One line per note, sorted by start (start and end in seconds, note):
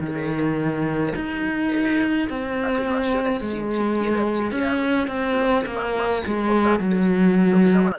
0.00 1.13 D#3
1.15 2.28 D#4
2.30 3.40 C4
3.40 4.51 G#3
4.51 5.07 C#4
5.07 5.63 C4
5.66 6.22 A#3
6.26 6.79 G#3
6.79 7.92 F#3